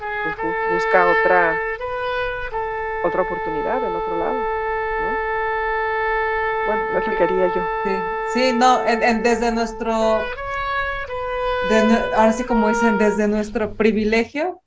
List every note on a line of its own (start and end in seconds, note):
0.00 0.36 G#4
0.37 1.79 A4
1.79 2.50 B4
2.51 10.00 A4
10.00 10.36 B4
10.36 11.07 C#5
11.08 12.48 B4
12.48 13.19 A#4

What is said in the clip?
pues busca otra otra oportunidad en otro lado, ¿no? Bueno, es lo que haría yo. Sí, sí, no, desde nuestro, ahora sí como dicen, desde nuestro privilegio,